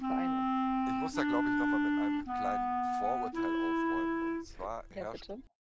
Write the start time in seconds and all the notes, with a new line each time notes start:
0.00 C4
1.13 D4
2.25 B3
3.33 E4